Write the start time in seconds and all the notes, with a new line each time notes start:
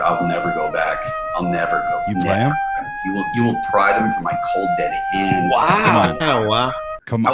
0.00 F5
0.69 D#5
1.41 F5
2.13 G5
2.81 G#5
3.52 G5
4.24 F5
4.89 G5
5.59 D#5